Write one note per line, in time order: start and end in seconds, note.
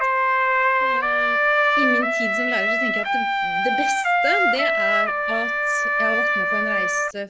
0.00 1.02 C5
1.02 2.02 D5
2.02 3.04 E5
3.04 4.04 G5
4.04 4.55 F5
4.58 5.06 E5
5.06 7.10 D5